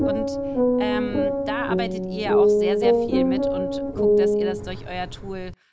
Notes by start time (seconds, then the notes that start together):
0.00 C#4
0.55 B3
1.13 C#4
1.68 F#3
2.27 G#3
2.81 A#3
3.11 C4
3.36 C#4
3.97 G#3